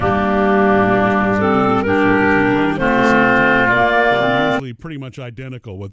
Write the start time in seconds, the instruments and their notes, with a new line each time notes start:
0.00 double bass G3, clarinet A#3 G4, oboe D4
1.38 clarinet C4 A4
1.82 clarinet D4 A#4, oboe G4
2.77 double bass A3, clarinet C4 C5, oboe F4
3.68 double bass A#3, clarinet A#3 D5
4.18 clarinet C4